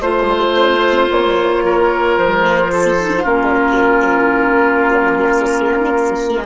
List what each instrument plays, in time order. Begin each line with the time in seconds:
0.00 bassoon A3, clarinet F4, flute C5, oboe C5
1.10 bassoon A#3, flute C#5
1.65 oboe A#4
2.17 bassoon F3, flute C5
2.72 oboe A4
2.99 clarinet D#4
3.22 bassoon A#3, clarinet C#4, oboe F4, flute A#4